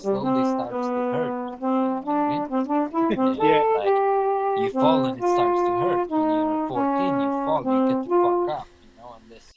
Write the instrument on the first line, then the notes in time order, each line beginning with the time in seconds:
saxophone
0.00 G3
0.22 C4
0.68 B3
1.58 C4
2.03 D4
2.48 C4
2.66 D4
2.90 E4
3.14 C4
3.37 A4
3.80 G4
4.71 C4
5.17 F4
6.07 D#4
6.71 C#4
7.62 C4
8.06 F4